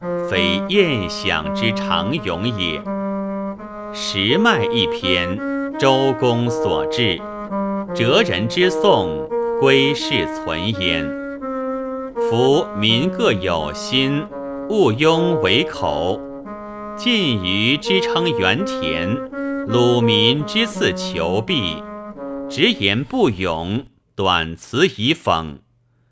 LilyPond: \new Staff \with { instrumentName = "bassoon" } { \time 4/4 \tempo 4 = 84 f8 g8 gis4 g4 gis4 | g4 gis4 ais4 c'8 cis'8 | dis'4 dis4 gis8 g8 f4 | dis4 ais4 dis'4 cis'4 |
c'4 ais8 gis8 fis4 gis4 | cis4 dis4 cis4 gis4~ | gis4 ais4 c'4 cis'8 c'8 | ais8 gis8 fis4 gis4 cis4 | }